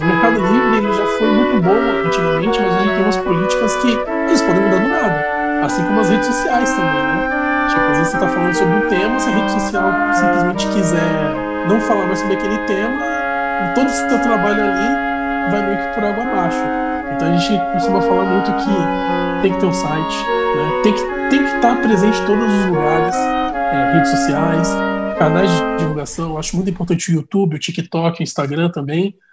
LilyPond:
<<
  \new Staff \with { instrumentName = "flute" } { \time 4/4 \tempo 4 = 74 b'2 e''4 fis''8 e''16 fis''16 | d''4 e''4 fis''4 g''4~ | g''1 | f''4 dis''4 c''2 |
f''1 | fis''4 f''4. fis''8 gis''4 | ais''2 gis''2 | fis''4 f''4 dis''2 | }
  \new Staff \with { instrumentName = "oboe" } { \time 4/4 gis'8 a'8 b'4 ais'8 b'8 cis''4 | b'4 a'2 b'4 | c''4 d''4 g'4 c''4 | f'4 ais'4 gis'2~ |
gis'1~ | gis'2 ais'4 b'4 | cis''2 gis'4 ais'8 b'8 | cis''8 dis''8 gis'4 ais'4 c''4 | }
  \new Staff \with { instrumentName = "clarinet" } { \time 4/4 e'8 fis'8 gis'8 fis'8 g'4 fis'4~ | fis'4 e'4 d'2 | dis'4 d'4 dis'2 | d'4 dis'2. |
cis'1 | dis'4 cis'2.~ | cis'4 fis'4. f'8 fis'4 | f'8 dis'8 cis'2 c'4 | }
  \new Staff \with { instrumentName = "bassoon" } { \time 4/4 e4 e'8 d'8 cis'8 b8 ais8 fis8 | b4 cis'4 d'4 b4 | c'4. b8 c'8 ais8 gis8 g8 | gis8 f8 g4 gis2 |
cis'4 cis2 cis'4 | c'4 cis'4 ais8 gis8 fis8 f8 | fis8 gis8 ais8 b8 cis'4 fis8 gis8 | ais8 c'8 cis'4 g4 a4 | }
>>